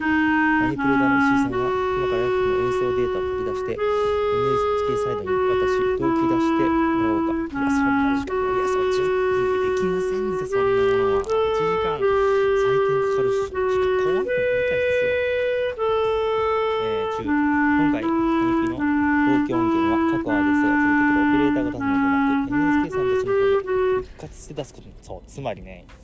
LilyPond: \new Staff \with { instrumentName = "clarinet" } { \time 4/4 \tempo 4 = 80 dis'4 cis'4 fis'2~ | fis'4 gis'2 fis'4 | e'2 cis'4 fis'4~ | fis'2 g'4 a'4 |
g'2 fis'4 b'4~ | b'4 a'2 d'4 | e'4 d'4 e'4 d'4~ | d'4 cis'4 d'8 fis'8 g'8 fis'8 | }